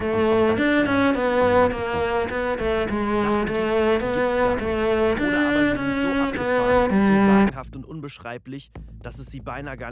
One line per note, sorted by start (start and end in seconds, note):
0.00 0.57 A3
0.57 0.86 D4
0.86 1.14 C#4
1.14 1.71 B3
1.71 2.28 A#3
2.29 2.58 B3
2.58 2.87 A3
2.89 3.47 G#3
3.48 4.00 A3
4.00 4.58 B3
4.59 5.17 A3
5.18 5.76 D4
5.76 6.33 C#4
6.36 6.89 B3
6.89 7.47 G3